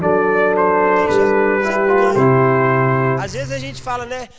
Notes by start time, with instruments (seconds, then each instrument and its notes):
0.00 tuba F#3, trombone D4, horn A4, trumpet D5
0.56 trumpet C5
1.07 tuba G3, trumpet B4
1.62 trombone E4, horn G4
1.87 trombone F4
2.15 tuba C3, trombone E4, trumpet C5